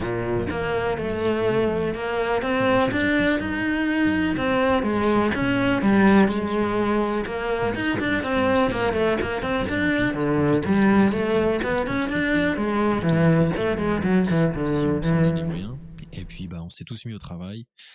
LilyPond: \new Staff \with { instrumentName = "cello" } { \time 4/4 \tempo 4 = 124 ais,4 ais4 a2 | ais4 c'4 d'4 dis'4~ | dis'4 c'4 gis4 cis'4 | g4 gis2 ais4 |
dis'8 d'8 c'4 ais8 a8 ais8 c'8 | d'4 d4 g4 a4 | b8 cis'8 d'4 gis4 e4 | a8 gis8 fis8 e8 d4 e4 | }